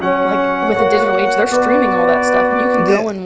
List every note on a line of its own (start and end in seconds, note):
0.00 0.74 F#3
0.00 0.74 C#4
0.00 1.50 C#5
0.00 1.49 F#5
0.75 1.50 A#3
0.75 2.96 F#4
1.50 2.96 B3
1.50 2.96 B4
1.50 2.96 D5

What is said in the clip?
like with the digital age, they're streaming all that stuff, and you can go and